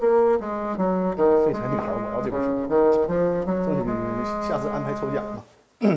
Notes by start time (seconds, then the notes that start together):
0.00 A#3
0.40 G#3
0.77 F#3
1.16 D#3
1.52 G#3
2.29 C#3
2.69 D#3
3.07 F3
3.45 F#3
3.86 G#3